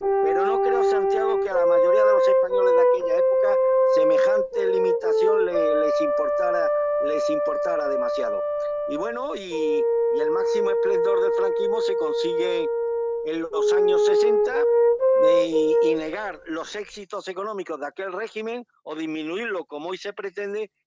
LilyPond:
\new Staff \with { instrumentName = "horn" } { \time 4/4 \tempo 4 = 120 g'2. c''4~ | c''4 b'4 c''2~ | c''4 ais'4 a'4 d''4~ | d''1~ |
d''2. ais'4~ | ais'1~ | ais'2. gis'4~ | gis'4 ais'4 c''4 ais'4 | }